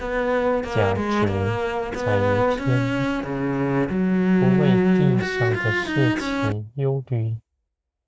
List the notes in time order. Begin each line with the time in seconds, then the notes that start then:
0.00 B3
0.63 A#3
0.95 G#3
1.27 A#3
1.94 B3
2.58 C#4
3.23 C#3
3.89 F#3
5.20 F#4
5.54 F4
5.86 D#4
6.19 C#4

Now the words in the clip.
价值在于天，不为地上的事情忧虑，